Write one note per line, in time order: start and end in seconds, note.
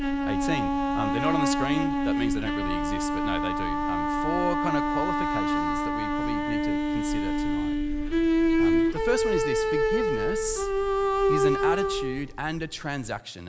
0.00 2.43 C#4
2.44 8.11 D4
8.11 8.92 E4
8.95 10.56 A4
10.56 12.18 G4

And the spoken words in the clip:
18. Um, they're not on the screen, that means they don't really exist, but no, they do. Um, four kind of qualifications that we probably need to consider tonight. Um, the first one is this forgiveness is an attitude and a transaction.